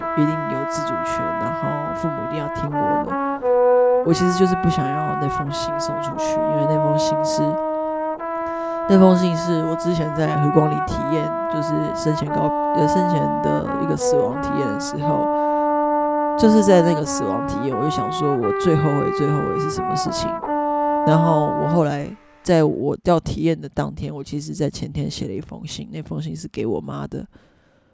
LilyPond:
\new Staff \with { instrumentName = "trombone" } { \time 4/4 \tempo 4 = 88 e'1 | d'8 cis'8 b4 fis'2 | e'4 dis'2. | e'2. fis'4 |
e'2 d'2 | cis'8 b8 cis'4 d'2~ | d'4 cis'4 fis'4 g'4~ | g'4 fis'8 e'8 d'2 | }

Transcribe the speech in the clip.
一定有自主权，然后父母一定要听我的。我其实就是不想要那封信送出去，因为那封信是那封信是我之前在和光里体验，就是生前高呃生前的一个死亡体验的时候，就是在那个死亡体验，我就想说我最后悔最后悔是什么事情。然后我后来在我要体验的当天，我其实在前天写了一封信，那封信是给我妈的，